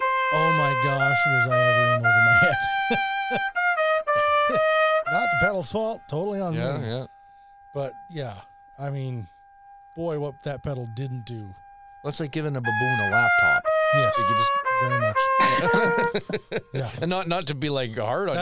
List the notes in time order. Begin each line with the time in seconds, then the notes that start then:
0.00 C5
0.98 F5
1.50 D#5
2.03 F5
2.51 G5
3.55 F5
3.76 D#5
4.06 D5
4.51 D#5
5.05 F5
5.52 G5
12.63 G#5
13.11 F5
13.64 D#5
14.13 C#5
14.64 C5
14.89 C#5
14.99 D#5
15.14 C5
15.64 A#4